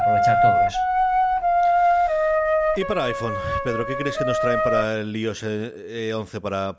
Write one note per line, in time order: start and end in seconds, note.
0.00 0.69 F5
0.71 1.40 F#5
1.40 2.07 F5
2.07 2.76 D#5
2.79 4.14 C#5
4.14 4.83 D#5